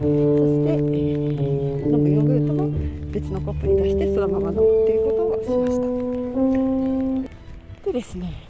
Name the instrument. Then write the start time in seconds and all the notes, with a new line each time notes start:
tuba
0.00 D3
1.36 C#3
1.82 D3
2.74 D2
3.64 G3
4.54 A3
5.46 B3
6.34 C4